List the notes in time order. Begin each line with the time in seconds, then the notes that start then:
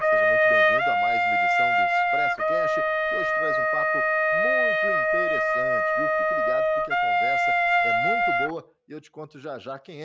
0.00 D#5
0.79 F5
2.38 D#5
6.90 F5